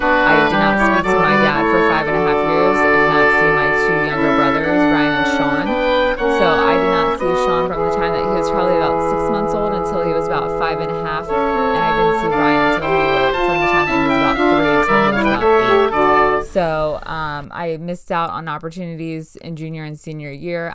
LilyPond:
<<
  \new Staff \with { instrumentName = "oboe" } { \time 4/4 \tempo 4 = 117 b'4. cis''8 d''4 cis''4 | d''1 | e''4 fis''2 g''4 | fis''4 e''4 dis''4 e''4~ |
e''1~ | e''1 | f''4 g''4 a''4. g''8 | f''4 e''8 f''16 g''16 e''4 d''4 | }
  \new Staff \with { instrumentName = "oboe" } { \time 4/4 fis'4 g'4 a'8 b'8 a'4~ | a'1~ | a'2. b'4 | cis''2 b'2~ |
b'1~ | b'2 cis''2 | d''4 c''4. d''8 e''4~ | e''8 d''4 cis''16 b'16 cis''4 a'4 | }
  \new Staff \with { instrumentName = "saxophone" } { \time 4/4 d'4. e'8 fis'4 e'4 | fis'1 | e'4 d'2. | cis'2 fis'4 gis'4~ |
gis'1~ | gis'2 a'2~ | a'4 g'4 f'4 e'4 | f'8 a'8 ais'8 e'8 a'8 g'8 fis'4 | }
  \new Staff \with { instrumentName = "bassoon" } { \time 4/4 b8 a8 g4 fis8 g8 a4 | d1 | cis'4 d'4 cis'4 b4 | ais2 b4 e4~ |
e1~ | e2 cis'8 c'8 a4 | d'4 e'4 f'4 cis'4 | d'4 g4 a4 d4 | }
>>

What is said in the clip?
I did not speak to my dad for five and a half years. I did not see my two younger brothers, Ryan and Sean. So I did not see Sean from the time that he was probably about six months old until he was about five and a half. And I didn't see Ryan until he was from the time that he was about three until he was about eight. So um, I missed out on opportunities in junior and senior year.